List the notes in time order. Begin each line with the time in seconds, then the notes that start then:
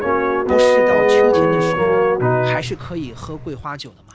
0.00 A#3 C#4 F#4 C#5
0.45 B3 D#5
0.88 G#3 G#4
1.32 E3 C#5
1.75 F#3 A#3 F#4
2.20 B2 D#4 B4